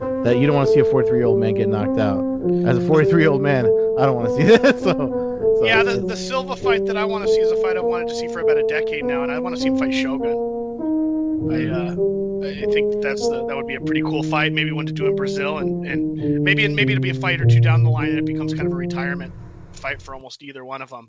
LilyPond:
\new Staff \with { instrumentName = "tuba" } { \time 4/4 \tempo 4 = 100 c'8 b8 a4 g4 c'4 | f4 g4 a4 b4 | c'8 b8 a8 g8 fis4 g4 | a4 ais4 a4 b4 |
c'4 ais4 dis'4 dis8 f8 | g4 gis4 ais4 dis4~ | dis4 g4 f8 dis8 d4 | c4 ais,4 dis4 f4 | }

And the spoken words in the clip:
that. You don't want to see a 43 year old man get knocked out. As a 43 year old man, I don't want to see that. So, so yeah, it's- the, it's- the Silva fight that I want to see is a fight I've wanted to see for about a decade now, and I want to see him fight Shogun. I Mm. uh, I think that's the that would be a pretty cool fight. Maybe one to do in Brazil, and and maybe and maybe it'll be a fight or two down the line, and it becomes kind of a retirement fight for almost either one of them.